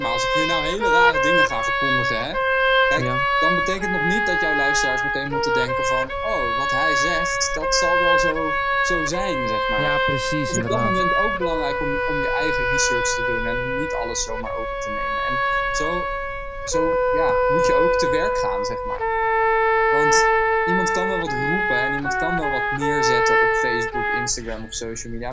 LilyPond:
\new Staff \with { instrumentName = "oboe" } { \time 4/4 \tempo 4 = 79 c''4 ais'8 c''8 cis''4 c''4 | cis''4 gis'2 ais'8 c''8 | cis''2 c''4 cis''4 | c''2 cis''4 b'4~ |
b'2. cis''4~ | cis''2 b'2~ | b'4 a'2. | gis'4 fis'8 gis'8 a'4. gis'8 | }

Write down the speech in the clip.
Maar als ik hier nou hele rare dingen ga verkondigen, hè, Kijk, dan betekent nog niet dat jouw luisteraars meteen moeten denken van... oh, wat hij zegt, dat zal wel zo, zo zijn, zeg maar. Ja, precies, is inderdaad. op dat moment ook belangrijk om, om je eigen research te doen... en om niet alles zomaar over te nemen. En zo, zo ja, moet je ook te werk gaan, zeg maar. Want iemand kan wel wat roepen en iemand kan wel wat neerzetten op Facebook, Instagram of social media...